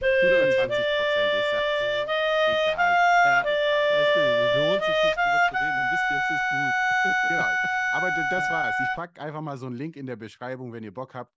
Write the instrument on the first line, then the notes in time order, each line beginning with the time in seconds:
clarinet
0.01 C5
0.69 D5
2.07 D#5
2.76 F5
3.44 D5
4.80 D#5
5.16 F5
5.52 F#5